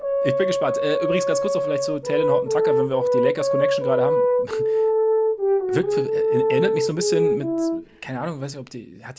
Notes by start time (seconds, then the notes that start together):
0.00 C#5
2.03 B4
2.45 A4
2.90 B4
3.35 C#5
3.80 B4
4.49 A4
5.38 G4
5.60 F#4
5.82 G#4
6.04 A4
6.95 G#4
7.39 E4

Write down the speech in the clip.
ich bin gespannt. Äh, übrigens ganz kurz noch vielleicht zu Taylor Horton Tucker, wenn wir auch die Lakers Connection gerade haben. Wirkt, äh, erinnert mich so ein bisschen mit, keine Ahnung, weiß nicht, ob die, hat